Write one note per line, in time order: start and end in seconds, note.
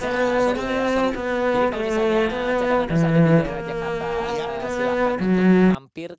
0.00 0.55 B3
0.55 1.13 C4
1.15 1.72 B3
1.73 2.30 A3
2.31 2.88 B3
2.89 3.45 E3
3.45 4.60 A#3
4.60 5.18 B3
5.19 5.75 F#3